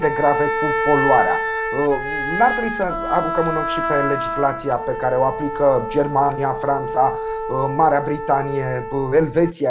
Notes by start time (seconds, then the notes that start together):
0.00 A4
1.89 G#4
2.87 E4
4.75 A4